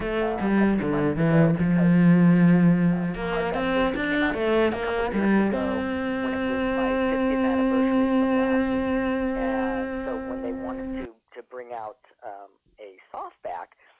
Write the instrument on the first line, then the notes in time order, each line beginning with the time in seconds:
cello
0.00 A3
0.40 G3
0.81 D3
1.16 E3
1.59 F3
3.14 A#3
3.53 C4
3.95 D4
4.33 A3
4.72 A#3
5.12 G3
5.52 C4